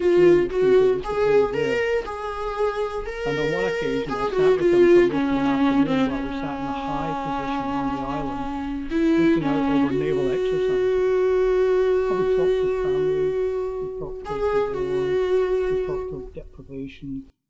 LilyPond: \new Staff \with { instrumentName = "viola" } { \time 4/4 \tempo 4 = 118 f'4 fis'4 gis'4 ais'4 | gis'2 ais'2 | gis'8 fis'8 f'4 cis'4. c'8 | cis'1~ |
cis'4. e'4 cis'4 fis'8~ | fis'1~ | fis'1 | gis'4 fis'2. | }